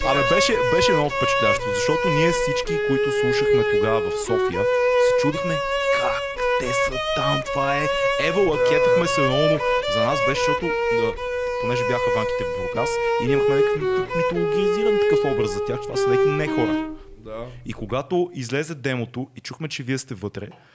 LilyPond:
\new Staff \with { instrumentName = "violin" } { \time 4/4 \tempo 4 = 113 cis''4 b'4 cis''4 b'4~ | b'4 gis'2. | fis'8 b'4. cis''2 | b'8 cis''8 dis''4 cis''2 |
b'4 cis''8 d''8 b'8 d''8 cis''8 b'8 | ais'4 b'2. | ais'4 gis'4 fis'8 b'8 gis'4~ | gis'2 g'4 dis'4 | }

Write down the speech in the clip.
Абе, беше, беше много впечатлящо, защото ние всички, които слушахме тогава в София, се чудихме как те са там, това е Евала, да, кефехме се много, но за нас беше, защото да, понеже бяха ванките в Бургас и ние имахме някакъв да. митологизиран такъв образ за тях, че това са някакви не хора. Да. И когато излезе демото и чухме, че вие сте вътре,